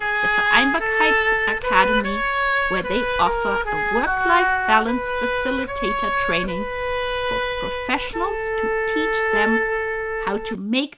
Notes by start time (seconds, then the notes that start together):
0.00 G#4
0.79 A4
1.63 B4
2.03 C#5
2.83 B4
3.24 A#4
3.65 G#4
4.05 F#4
4.86 B4
5.67 C#5
6.47 B4
8.13 A4